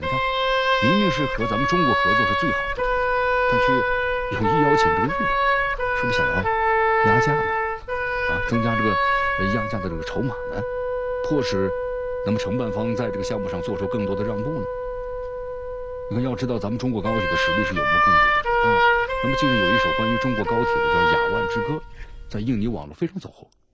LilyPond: \new Staff \with { instrumentName = "oboe" } { \time 4/4 \tempo 4 = 88 c''2 cis''2 | b'2~ b'8 a'4 cis''8~ | cis''8 b'4 a'2 b'8~ | b'8 cis''2 b'4.~ |
b'1~ | b'1~ | b'4 c''4 d''4 ais'4 | c''2 ais'2 | }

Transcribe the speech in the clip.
你看。明明是和咱们中国合作是最好的途径，但却有意邀请这个日本，是不是想要压价呢？啊，增加这个压价的这个筹码呢？迫使那么承办方在这个项目上做出更多的让步呢？你看，要知道咱们中国高铁的实力是有目共睹的啊。那么近日有一首关于中国高铁的叫《雅万之歌》，在印尼网络非常走红。